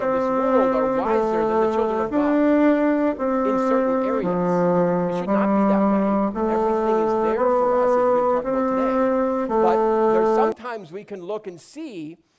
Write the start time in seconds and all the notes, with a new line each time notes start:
0.00 C4
1.04 A3
2.10 D4
3.18 C4
4.22 F3
5.25 G3
6.34 A3
7.36 B3
8.43 C4
9.48 A3